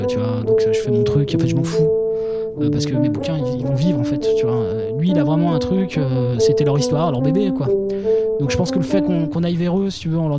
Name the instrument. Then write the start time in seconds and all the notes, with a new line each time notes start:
tuba
0.00 B3
0.45 A3
0.84 G#3
1.29 E3
1.70 A3
2.56 D3
2.93 D4
3.18 C#4
3.39 B3
3.62 C#4
3.82 D4
4.20 A3
5.08 D4
5.48 B3
5.94 C4
6.13 B3
6.36 A3
6.77 B3
7.19 C4
7.65 G3
8.02 A3
8.45 B3
8.66 C4
8.89 D4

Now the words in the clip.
tu vois donc je fais mon truc en fait je m'en fous parce que mes bouquins ils, ils vont vivre en fait tu vois lui il a vraiment un truc c'était leur histoire leur bébé quoi donc je pense que le fait qu'on aille vers eux si tu veux en leur